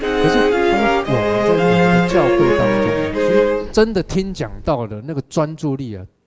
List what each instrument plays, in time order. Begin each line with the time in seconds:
0.00 cello C4, viola D#4, violin G#4 F#5
0.51 cello C#4, viola F4, violin F5
0.76 viola G4, violin A#4
1.04 cello G#3, viola G#4, violin C5 D#5
1.57 cello F3, violin F5
2.09 cello A#3, viola F4, violin C#5
2.37 cello G#3, violin A#4
2.49 violin G#4
2.58 cello G3, viola D#4, violin A#4
2.87 cello D#3
3.13 cello G#3, violin G#4 C5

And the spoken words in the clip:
可是他说，我们在我们的教会当中啊，其实真的听讲道的那个专注力啊，